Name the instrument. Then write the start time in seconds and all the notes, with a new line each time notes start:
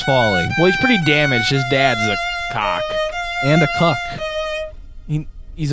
violin
0.00 F#5
0.49 G5
1.02 F#5
1.53 F5
2.61 D#5
3.12 F5
4.18 D#5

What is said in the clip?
falling well, he's pretty damaged. His dad's a cock. and a cuck. He He's